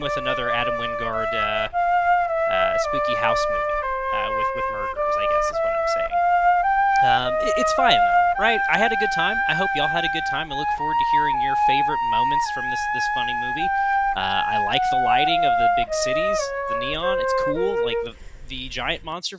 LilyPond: \new Staff \with { instrumentName = "flute" } { \time 4/4 \tempo 4 = 106 d''2 e''4 f''4 | e''4 d''4.~ d''16 c''4~ c''16~ | c''8. d''4 e''4 f''4 g''16~ | g''8. dis''4 f''4 g''4~ g''16~ |
g''2~ g''8 gis''8 ais''4 | gis''4 ais''4 gis''2 | g''4 gis''4 fis''4 f''4 | dis''4 cis''4 c''4 ais'4 | }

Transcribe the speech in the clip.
with another Adam Wingard uh, uh, spooky house movie uh, with with murderers. I guess is what I'm saying. Um, it, it's fine though, right? I had a good time. I hope y'all had a good time. I look forward to hearing your favorite moments from this this funny movie. Uh, I like the lighting of the big cities, the neon. It's cool. Like the the giant monster